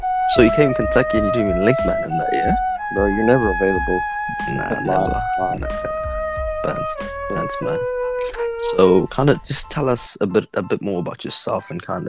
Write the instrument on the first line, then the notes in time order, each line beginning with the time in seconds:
flute
0.00 F#5
0.33 E5
0.68 D#5
1.37 E5
2.08 F#5
2.77 G#5
4.85 F#5
5.61 D#5
6.95 C#5
7.61 B4
8.35 A#4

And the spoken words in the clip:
So you came Kentucky and you doing Linkman in that, yeah? Bro, you're never available. Nah, never. Nah, that's bands. That's bands, man. So, kind of just tell us a bit, a bit more about yourself and kind